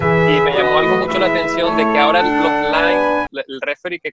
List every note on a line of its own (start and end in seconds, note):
0.00 0.52 E3
0.00 0.54 G#4
0.00 1.63 B4
0.00 0.52 E5
0.54 0.82 B3
0.54 1.09 F#4
0.54 1.07 D#5
0.82 1.09 A3
1.07 1.66 G#3
1.07 2.18 E4
1.07 1.61 E5
1.63 2.20 A3
1.63 2.71 A4
1.63 2.18 C#5
2.18 3.27 D4
2.18 2.74 D4
2.18 2.72 F#5
2.71 3.27 B3
2.71 3.26 B4
2.71 3.27 G#5